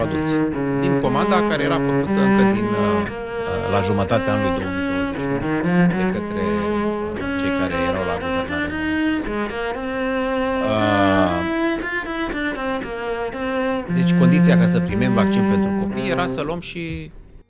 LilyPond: \new Staff \with { instrumentName = "cello" } { \time 4/4 \tempo 4 = 117 dis4 cis4 gis4 cis4 | g4 gis4 ais2 | c'4 cis'4 cis8 dis8 f8 fis8 | gis2 cis'4 c'8 ais8 |
c'8 d'8 dis'4 gis8 ais8 c'4~ | c'4 d'4 e'4 f'8 e'8 | d'8 c'8 ais4 c'4 f4~ | f4 g2 c4 | }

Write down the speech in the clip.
adulți din comanda care era făcută încă din uh, uh, la jumătatea anului 2021 de către uh, cei care erau la guvernare în momentul respectiv. Deci condiția ca să primim vaccin pentru copii era să luăm și